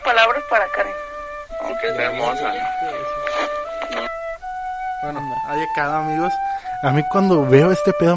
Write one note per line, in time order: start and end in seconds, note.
0.00 1.47 D5
1.48 2.20 E5
2.20 2.91 F#5
2.91 3.64 D5
3.64 4.37 E5
4.40 5.13 F#5
5.13 5.86 A5
5.87 6.61 G5
6.62 7.34 F#5
7.34 8.07 D5